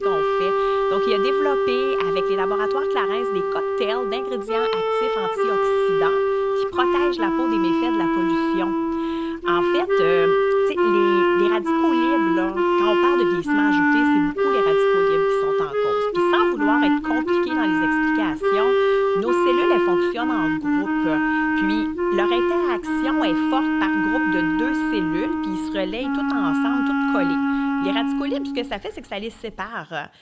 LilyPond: \new Staff \with { instrumentName = "clarinet" } { \time 4/4 \tempo 4 = 67 g'1~ | g'4 a'4 g'4. f'8 | e'2~ e'8 f'8 g'4 | f'4 e'4 f'4 d'4 |
g'4. gis'8 f'8 d'8 dis'16 f'16 dis'8~ | dis'8 g'4 f'4 dis'8 d'16 dis'8.~ | dis'8 f'4 dis'2~ dis'8~ | dis'4 cis'2. | }